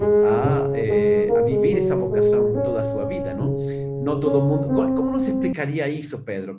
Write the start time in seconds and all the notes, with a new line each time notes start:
0.00 G#3
0.43 C#3
0.88 G#3
1.28 A#3
1.50 G#3
1.72 F#3
2.10 G#3
2.54 C#4
3.40 C#3
4.24 C#4
4.68 C4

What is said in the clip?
a, eh, a vivir esa vocación toda su vida, ¿no? No todo mundo. ¿Cómo, nos explicaría eso, Pedro?